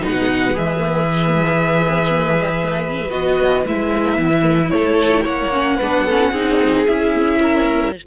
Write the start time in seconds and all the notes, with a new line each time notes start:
0.00 B2 D#4 B4 F#5
0.53 E3 G#4 E5
3.10 B3 F#4 D#5
3.65 G#3 E4 E5
4.17 E3
4.70 A3 A4 C#5
5.23 A#3 C#5 F#5
5.52 C#4
5.76 B3 D4 B4
6.05 C#4 A4
6.31 C4 D#4 G#4
6.86 C#4 E4 E5
7.41 A#4